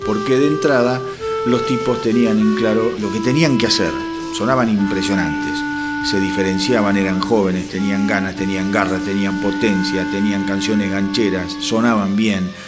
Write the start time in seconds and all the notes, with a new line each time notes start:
0.00 G4
1.18 A4
2.09 G4
2.37 F#4
2.98 E4
4.74 D4
7.71 C#4
8.32 D4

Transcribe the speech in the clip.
Porque de entrada los tipos tenían en claro lo que tenían que hacer. Sonaban impresionantes. Se diferenciaban, eran jóvenes, tenían ganas, tenían garras, tenían potencia, tenían canciones gancheras, sonaban bien